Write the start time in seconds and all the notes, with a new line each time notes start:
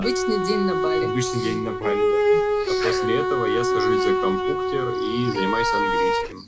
0.02 F#4
1.81 G#4
2.66 F#4
5.34 A#4